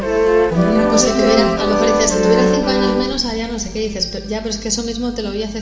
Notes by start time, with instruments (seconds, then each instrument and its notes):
0.00 cello A3, horn E4, viola A4, flute C5
0.25 horn F4
0.50 cello B3, horn E4, viola G4, flute D5
0.79 horn D4
1.05 cello C4, horn C4, flute E5
1.56 cello B3, horn D4, flute D5
2.09 cello F#3, viola A4, flute C5
2.60 cello G3, viola G4, flute B4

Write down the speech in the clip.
Hombre, una cosa que- tuviera, a lo mejor dices, si tuviera cinco años menos, haría no sé qué dices, pero, ya, pero es que eso mismo te lo vi hace